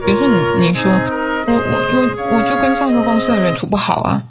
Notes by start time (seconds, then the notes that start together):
0.00 A#3 F4 A#4 C#5
0.73 C4 D#4 G#4 D#5
1.10 A#4
1.44 G#3 G#4 C5
2.16 C#4 C#5 F5
2.86 C4 D#5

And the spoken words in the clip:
比如说你你说我我我我就跟上一个公司的人处不好啊。